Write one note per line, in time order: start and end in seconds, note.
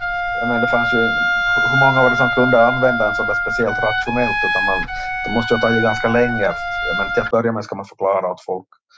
0.00 3.65 F5
3.67 4.05 F#5
4.05 4.86 G#5
4.87 6.48 F#5
6.48 7.29 F5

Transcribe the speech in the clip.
Jag menar, det fanns ju... Hur många var det som kunde använda en sån där speciellt rationellt? Utan man, det måste ju ta ganska länge. Men till att börja med ska man förklara åt folk.